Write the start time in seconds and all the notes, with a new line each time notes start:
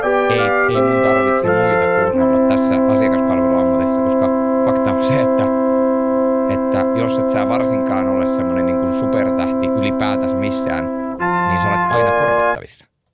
0.00 B3 G4 D5 G5
0.37 F5
0.73 C4 C5 E5
1.41 F3 A4 F5
2.09 C4 G5
2.15 E4
11.18 F3 F4 A5
11.89 A#3 D5 G#5